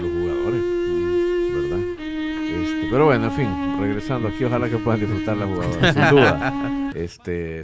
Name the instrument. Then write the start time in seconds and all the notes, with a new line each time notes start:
viola
0.00 F4
1.98 D#4
2.97 C#4
3.97 D#4
5.94 C#4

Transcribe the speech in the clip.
los jugadores. ¿verdad? Este, pero bueno, en fin, regresando aquí, ojalá que puedan disfrutar las jugadoras, sin duda. Este,